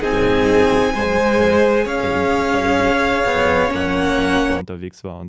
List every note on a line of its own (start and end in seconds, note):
0.00 0.94 C4
0.00 0.93 D#4
0.00 0.92 G#4
0.00 1.87 G#5
0.93 1.85 G#3
0.93 3.67 G#4
0.93 1.84 C5
1.84 3.24 C#4
1.84 4.61 C#5
1.84 3.72 F5
3.24 3.70 B3
3.67 4.61 A#3
3.67 4.60 C#4
3.74 4.61 F#5